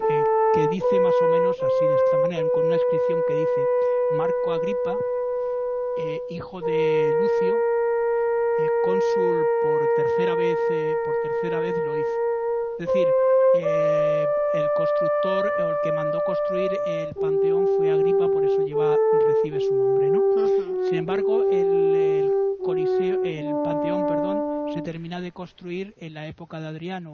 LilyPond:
\new Staff \with { instrumentName = "horn" } { \time 4/4 \tempo 4 = 77 a'4 b'4 c''4 b'4~ | b'1~ | b'8 ais'2.~ ais'8~ | ais'1~ |
ais'8 c''4 d''2~ d''8~ | d''2 g'2 | a'4 g'4. fis'8 g'4~ | g'4 fis'4 d'2 | }